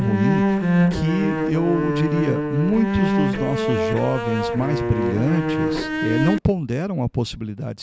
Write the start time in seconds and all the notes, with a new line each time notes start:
0.00 G3
0.61 F3
0.94 D#3
1.52 D3
2.72 G3
3.36 A3
3.97 A#3
4.58 A#2
5.15 D#3
5.80 D#4